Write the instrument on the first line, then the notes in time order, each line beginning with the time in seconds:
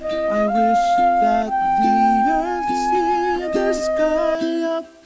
flute
0.00 D#5
0.47 F5
1.44 G5
2.41 G#5
3.39 D#5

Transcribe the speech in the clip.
I wish that the earth see the sky up